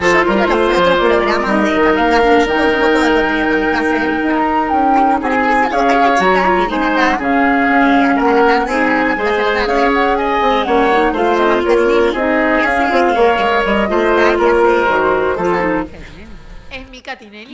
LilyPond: <<
  \new Staff \with { instrumentName = "flute" } { \time 4/4 \tempo 4 = 121 c''2 d''4 dis''4 | f''4 g''2.~ | g''8. ais''8. g''4 gis''4 f''8~ | f''8 ais''4 gis''8 fis''8 f''4.~ |
f''8 fis''4 gis''2 f''8 | fis''8 gis''4 fis''4 f''8 dis''8 cis''8~ | cis''8 dis''4 f''2 dis''8~ | dis''4 cis''8 c''2~ c''8 | }
  \new Staff \with { instrumentName = "oboe" } { \time 4/4 a'8 ais'8 c''4. ais'4.~ | ais'1~ | ais'2~ ais'8 gis'4 cis''8~ | cis''4. c''4 gis'4.~ |
gis'8 ais'4 gis'4 c''4 cis''8~ | cis''8 dis''4 cis''4 c''4 ais'8~ | ais'8 gis'2 cis''4. | c''4 ais'2 a'4 | }
  \new Staff \with { instrumentName = "clarinet" } { \time 4/4 f'2. dis'4~ | dis'8 d'8 dis'2.~ | dis'2.~ dis'8 gis'8~ | gis'8 fis'8 f'8 dis'4 cis'4.~ |
cis'4. dis'4 gis'4.~ | gis'4. cis'8 dis'8 f'4.~ | f'8 dis'4 cis'8 f'8 ais'4. | f'2 fis'4 f'8 dis'8 | }
  \new Staff \with { instrumentName = "bassoon" } { \time 4/4 f8 g8 a8 f8 ais8 gis8 g8 dis8 | ais4 dis2.~ | dis8 dis'4 cis'4 c'4 cis'8~ | cis'8 fis4 gis4 cis4 cis'8~ |
cis'8 ais4 c'4 gis4 cis'8~ | cis'4 c'8 ais4 a4 ais8~ | ais8 c'4 cis'8 c'8 ais8 gis8 g8 | a4 ais4 dis4 f4 | }
>>